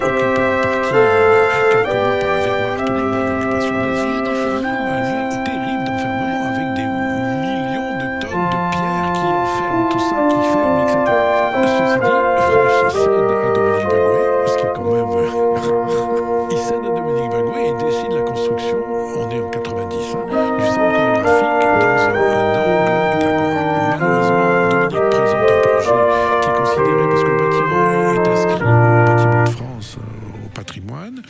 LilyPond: <<
  \new Staff \with { instrumentName = "trumpet" } { \time 4/4 \tempo 4 = 65 e''4 f''4 g''4 e''4~ | e''4 g''2.~ | g''4 a''2. | g''4 f''4 dis''2 |
d''1~ | d''2 dis''4 f''4 | g''2 f''4 dis''4 | d''4 c''2 ais'4 | }
  \new Staff \with { instrumentName = "horn" } { \time 4/4 c''2 d''4 c''4~ | c''1~ | c''2. d''4~ | d''8 c''4. ais'4 c''4 |
ais'1~ | ais'2~ ais'8 a'8 ais'4~ | ais'2 a'4 ais'8 c''8 | d''8 ais'4. a'4 f'4 | }
  \new Staff \with { instrumentName = "trombone" } { \time 4/4 g'4 a'4 g'2~ | g'4 e'2.~ | e'4 f'2.~ | f'8 e'8 f'4 g'4 f'4~ |
f'1~ | f'2 dis'4 d'4 | dis'4. d'8 c'4 g'4 | f'4 g'4 f'8 dis'8 d'4 | }
  \new Staff \with { instrumentName = "tuba" } { \time 4/4 c'4 a4 b4 c'4~ | c'1~ | c'4 f4 f'8 e'8 d'8 c'8 | ais8 c'8 ais8 a8 g4 a4 |
ais1~ | ais2 c'4 ais8 gis8 | g8 f8 dis4 f4 g8 a8 | ais4 dis4 f4 ais,4 | }
>>